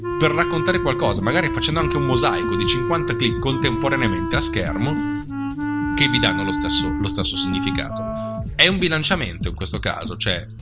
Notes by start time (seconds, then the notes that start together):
0.00 F4
1.17 E4
1.74 F4
3.46 E4
4.65 D4
5.25 C#4
5.54 D4
7.29 C#4
7.85 A3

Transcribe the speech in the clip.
per raccontare qualcosa, magari facendo anche un mosaico di 50 clip contemporaneamente a schermo che vi danno lo stesso, lo stesso significato. È un bilanciamento in questo caso, cioè